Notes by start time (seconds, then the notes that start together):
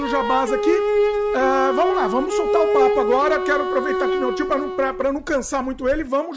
0.00 A#4
0.46 G#4
1.39 F#4
2.28 G#4
3.21 F#4